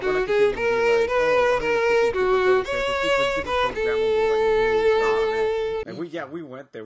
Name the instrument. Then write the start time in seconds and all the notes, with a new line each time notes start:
violin
0.01 F#4
0.27 G#4
0.56 A#4
1.07 B4
1.60 A#4
2.13 F#4
2.64 C#5
3.45 B4
3.75 A4